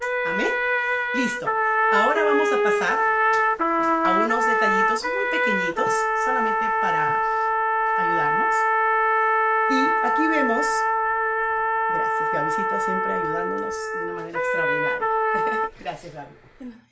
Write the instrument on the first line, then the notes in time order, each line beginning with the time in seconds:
trumpet
0.00 B4
1.45 A4
2.15 G#4
2.87 A4
3.59 E4
4.28 A4
5.02 B4
5.76 A4
14.34 B4
15.00 A4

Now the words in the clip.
Amén. Listo. Ahora vamos a pasar a unos detallitos muy pequeñitos, solamente para ayudarnos. Y aquí vemos, gracias Gavisita, siempre ayudándonos de una manera extraordinaria. gracias Gaby.